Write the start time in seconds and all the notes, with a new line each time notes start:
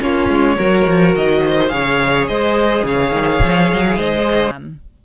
0.00 A#3 C#4 F4 C#5
0.29 G#3
0.56 F#3 F#4 A#4
0.86 F3
1.15 D#3 D#5
1.46 C5
1.68 C#3 G#4 C#5 F5
2.27 G#3 C5 D#5
2.82 C#3 C#5 F5
3.11 D#3
3.43 F3
3.73 F#3
3.97 G#3 C5 D#5